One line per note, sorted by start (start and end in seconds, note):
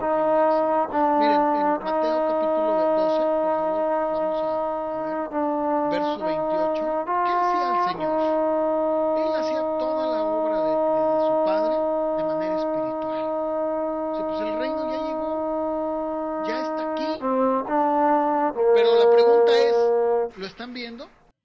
0.00 0.88 D#4
0.92 1.80 D4
1.80 5.30 D#4
5.30 6.18 D4
6.18 7.06 D#4
7.06 7.94 F4
7.97 17.20 D#4
17.20 17.64 C4
17.68 18.54 D4
18.54 20.30 A#3